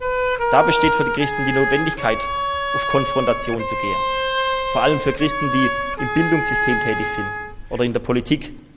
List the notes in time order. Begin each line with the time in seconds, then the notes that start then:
0.00 B4
0.39 A#4
1.19 G#4
1.96 C#5
3.58 C5
5.19 C#5
5.97 G#4